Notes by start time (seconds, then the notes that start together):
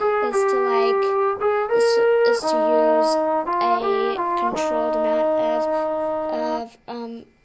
0.00 G#4
0.32 G4
1.40 G#4
1.69 A#4
2.42 D#4
3.46 F4
3.82 G4
4.17 F4
4.54 D#4